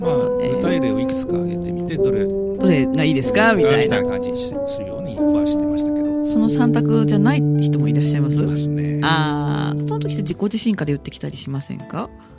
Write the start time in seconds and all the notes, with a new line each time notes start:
0.01 B3
0.65 C4
1.27 F3
1.96 G3
2.58 C4
3.23 B3
3.56 A3
3.88 B3
4.51 C#4
5.16 D4
6.43 D3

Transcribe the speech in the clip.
まあ、具体例をいくつか挙げてみて、どれどれがいいですか？みたいな。感じにするようにはしてましたけど。その3択じゃない人もいらっしゃいます？いますね。ああその時って自己自身から言ってきたりしませんか？